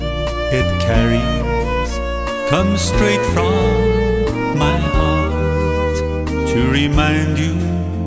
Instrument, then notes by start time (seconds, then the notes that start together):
violin
0.00 D5
0.94 D#5
1.42 A#4
1.64 B4
1.90 C#5
2.86 B4
3.35 A4
4.33 A#4
4.55 B4
4.81 C#5
5.29 B4
6.28 A#4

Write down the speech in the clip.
it carries comes straight from my heart to remind you